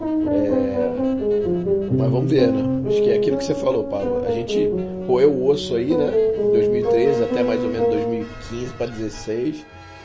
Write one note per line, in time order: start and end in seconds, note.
0.00 0.23 D#4
0.25 0.49 D4
0.49 0.73 C4
0.73 0.96 B3
0.96 1.19 C4
1.19 1.43 G#3
1.45 1.65 F3
1.65 1.88 G3
1.90 2.36 C3
2.36 2.83 C4
2.84 3.29 G#3
3.29 3.99 C#4
4.02 4.25 B3
4.25 4.47 A#3
4.47 4.71 G#3
4.71 5.88 F#3
5.89 6.11 B3
6.11 6.34 A3
6.37 6.84 G#3
6.84 7.29 A#3
7.29 7.76 B3
7.77 8.24 A#3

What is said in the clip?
É, mas vamos ver, né? Acho que é aquilo que você falou, Paulo. A gente roeu o osso aí, né? De 2013 até mais ou menos 2015 para 2016.